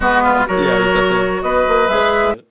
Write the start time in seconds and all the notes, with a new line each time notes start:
0.00 G#3 B3 F#4 B4
0.23 F4
0.45 F#3 F#4 A#4 C#5
1.42 B3 B4 D#5
1.67 A#3
1.87 G#3 G#4 E5